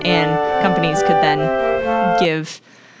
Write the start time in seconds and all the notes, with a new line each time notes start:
0.00 D4 A4 D5 F#5
0.48 C4
0.91 B3 G4 G5
1.36 C4 C5 E5
1.58 A#3
1.81 A3 A4 F5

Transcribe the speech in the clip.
And companies could then give